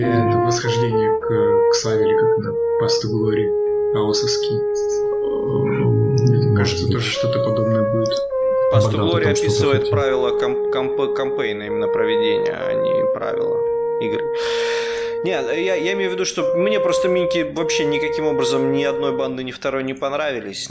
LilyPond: \new Staff \with { instrumentName = "horn" } { \time 4/4 \tempo 4 = 99 f'4 ais'8 a'8 ais'4 a'4 | ais'4 gis'2.~ | gis'2.~ gis'8. cis''16~ | cis''4.~ cis''16 c''4 gis'4~ gis'16~ |
gis'2.~ gis'16 ais'8.~ | ais'8. c''4 ais'2~ ais'16~ | ais'2. c''4~ | c''4 ais'2. | }